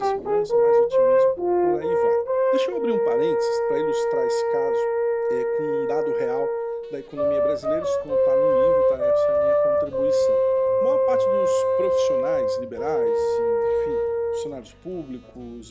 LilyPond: \new Staff \with { instrumentName = "horn" } { \time 4/4 \tempo 4 = 132 g'8 gis'8 ais'4 c''4 f'4 | ais'4 c''4 ais'2~ | ais'1~ | ais'2.~ ais'8. d''16~ |
d''8. dis''8 cis''8 c''2 d''16~ | d''4.~ d''16 c''2~ c''16~ | c''1 | ais'1 | }